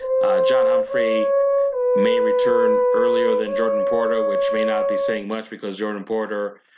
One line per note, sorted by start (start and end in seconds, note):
0.00 0.87 C5
0.87 1.72 C#5
1.72 3.45 B4
3.45 5.19 C#5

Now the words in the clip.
Uh, John Humphrey may return earlier than Geordon Porter, which may not be saying much because Geordon Porter